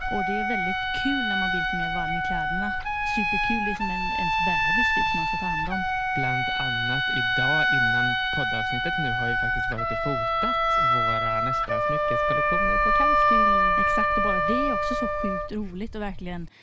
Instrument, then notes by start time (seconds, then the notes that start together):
oboe
0.00 F#5
2.84 G#5
3.79 A5
5.70 F#5
9.77 E5
11.68 D5